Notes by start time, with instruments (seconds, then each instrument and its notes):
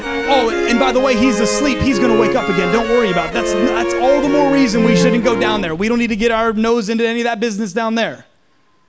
0.00 cello A#3, viola C#4, violin A#4 F#5
0.24 cello C4, viola D#4
0.48 cello C#4, viola F4, violin G#4 F5
0.71 viola F#4, violin A#4
0.94 cello G#3, viola G#4, violin C5 D#5
1.65 viola D#4
1.89 cello C#3, viola F4, violin G#4 C#5
2.35 cello C#4, viola G#4, violin C#5 F5
2.62 cello C4
2.84 cello A#3, viola A#4, violin F#5
3.07 violin F5
3.31 cello A3, viola F4, violin C5 D#5
3.77 cello A#3, violin A#4 C#5
4.03 violin C5
4.24 cello D#3, viola F#4, violin C#5
4.49 viola D#4
4.71 cello F3, viola C4, violin A4 C5
4.96 viola C#4
5.10 viola D#4
5.22 cello A#2, viola C#4, violin F4 A#4